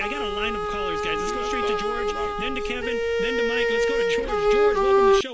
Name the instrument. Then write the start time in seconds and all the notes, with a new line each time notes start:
viola
0.00 G#4
2.82 A#4
4.28 G#4
4.75 G4